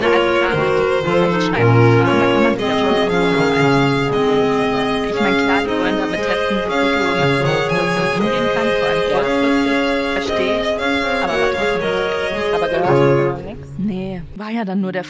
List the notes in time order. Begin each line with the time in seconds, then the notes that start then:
0.00 A#3 F4 A#4 C#5
0.48 D#3 C5
0.56 F#4
1.02 F3 F4 A4
1.29 D#4
1.53 A#2 C#4 F4 A#4
2.04 A#3 C#5
2.56 G#3 C4 G#4 D#5
2.82 F#3
3.07 F3 C#4 F5
3.36 D#3
3.59 C#3
4.10 G#3 C4 D#5
5.11 C#4 F5
5.63 C4 D#4 D#5
6.15 G#3 G#4 C5
6.68 C#4 C#5 F5
7.18 C#3
7.44 D#3 F#5
7.69 F3 G#5
7.94 F#3
8.19 G#3 C5 D#5
9.23 C#4 C#5 F5
10.27 C4 D#5
10.78 C#4 C#5 F5
11.02 C4
11.27 A#3 F#4 F#5
11.53 G#3 G#4 F5
11.80 F#3 A#4 D#5
12.31 G#3 G#4
12.59 C5
12.71 F#4
12.83 C#3 F4 G#4 C#5